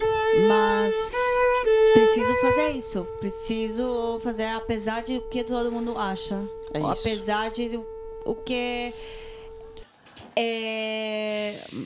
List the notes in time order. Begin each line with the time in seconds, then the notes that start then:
0.00 A4
1.12 B4
1.65 A4
2.18 B4
2.73 A4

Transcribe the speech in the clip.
Mas preciso fazer isso. Preciso fazer apesar de o que todo mundo acha. É. Apesar de o- que é